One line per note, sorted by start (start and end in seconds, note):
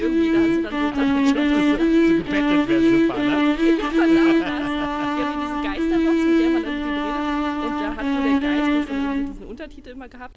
0.00 0.66 E4
0.71 0.93 D4
0.93 1.35 C#4
1.35 1.77 D4
1.77 2.22 E4
2.27 2.67 D4
2.67 3.11 E4
3.16 3.57 D4
3.57 3.79 E4
3.81 3.91 D4
3.91 4.44 E4
4.44 5.76 D4
5.77 6.64 E4
6.64 7.97 D4
8.00 8.41 C#4
8.41 8.85 D4
8.87 9.31 C#4